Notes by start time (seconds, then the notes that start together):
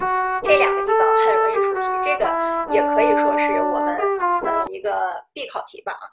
0.00 F#4
0.45 G4
0.87 A4
1.53 G4
1.75 F#4
2.23 E4
2.68 D4
3.98 G4
4.20 F4
4.44 E4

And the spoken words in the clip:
这两个地方很容易出题，这个也可以说是我们嗯一个必考题吧，